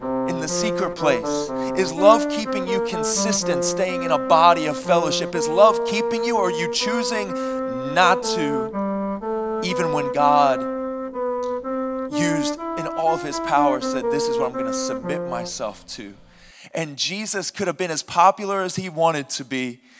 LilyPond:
\new Staff \with { instrumentName = "bassoon" } { \time 4/4 \tempo 4 = 124 c4 f4 e8 d8 c4 | d'4 c'8 ais8 a8 g8 f4 | c'2 f4 ais4~ | ais2 b4 c'4~ |
c'8 b8 a4 g4 a4 | b4 c'2 b4 | c'4 d'4 e'4 f'8 e'8 | d'8 c'8 ais4 c'4 f4 | }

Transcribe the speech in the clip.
in the secret place? Is love keeping you consistent, staying in a body of fellowship? Is love keeping you, or are you choosing not to, even when God used in all of his power, said, This is what I'm gonna submit myself to? And Jesus could have been as popular as he wanted to be.